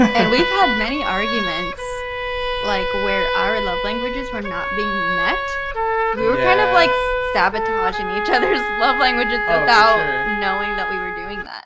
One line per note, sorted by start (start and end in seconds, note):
0.00 0.87 B4
0.87 1.75 C#5
1.77 4.42 B4
4.44 5.74 C#5
5.74 6.16 A4
6.16 7.48 B4
7.52 7.92 A4
7.92 11.45 G#4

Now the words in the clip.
and we've had many arguments, like where our love languages were not being met. We were kind of like sabotaging each other's love languages Oh, without sure. knowing that we were doing that.